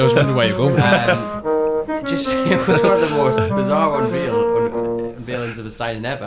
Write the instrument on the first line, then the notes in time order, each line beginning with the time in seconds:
bassoon
0.00 A#3
0.19 G#3
0.41 F#3
0.60 F3
0.79 G3
1.01 G#3
1.42 D#3
1.87 D#4
2.02 C#4
2.24 C4
2.68 A#3
3.08 A3
3.48 G3
3.91 A3
4.09 F3
4.29 A#3
4.71 A#2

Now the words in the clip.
I was wondering where you're going with that. um, just it was one of the most bizarre, unreal un, unveilings of a signing ever.